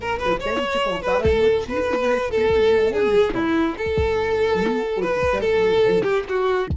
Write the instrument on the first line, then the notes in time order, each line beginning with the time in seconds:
violin
0.00 A#4
0.18 B4
0.39 C#5
1.02 B4
1.22 A4
1.69 B4
2.30 A4
2.93 G#4
3.33 E4
3.77 A4
5.01 B4
5.40 A4
6.02 G4
6.28 F#4